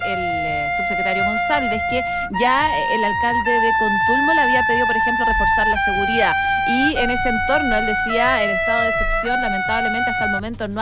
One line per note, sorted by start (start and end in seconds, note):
0.00 2.30 F5
2.33 3.44 A#5
3.44 5.75 A5
5.75 6.90 G5
6.94 8.09 F#5
8.09 9.24 E5
9.25 10.40 F#5